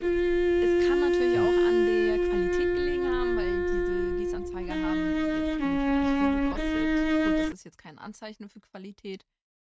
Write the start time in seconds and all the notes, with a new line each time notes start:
0.02 F4
4.69 D#4
5.59 C#4
6.57 D#4